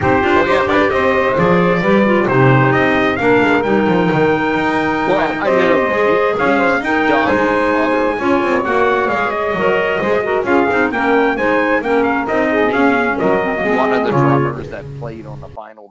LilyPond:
<<
  \new Staff \with { instrumentName = "trumpet" } { \time 4/4 \tempo 4 = 132 c''4. d''8 dis''4 d''4~ | d''4 c''4 dis''4 f''4 | g''1 | dis''2 f''4 g''4 |
gis''2. fis''4 | f''8 dis''2~ dis''8 f''4 | g''4 gis''4 g''8 f''8 dis''4 | f''4 dis''2 cis''4 | }
  \new Staff \with { instrumentName = "saxophone" } { \time 4/4 g'4 c''8 b'8 c''2 | b'4 g'2 ais'4~ | ais'1 | c''2 cis''8 c''8 ais'4 |
c''2 cis''2~ | cis''2 c''8 ais'8 gis'4 | ais'4 c''4 ais'4. gis'8~ | gis'4 ais'4 gis'2 | }
  \new Staff \with { instrumentName = "clarinet" } { \time 4/4 dis'8 f'8 g'2 gis'4 | g'8 f'8 dis'2 d'4 | dis'1 | g'4 gis'2 dis'4~ |
dis'2 f'4 fis'4 | gis'4 ais'4 gis'8 fis'8 f'8 dis'8 | cis'4 dis'4 cis'4 dis'4 | cis'4. c'16 ais16 c'4 f'4 | }
  \new Staff \with { instrumentName = "double bass" } { \time 4/4 c'8 d'8 dis'8 d'8 c'4 f4 | g4 c4 c'4 ais8 gis8 | g8 f8 dis4 dis'2 | c'4 gis4 cis'4 dis'4 |
gis2 cis'8 c'8 ais4 | gis4 fis4 gis4 cis'8 c'8 | ais4 gis4 ais4 c'4 | cis'4 fis4 gis4 cis4 | }
>>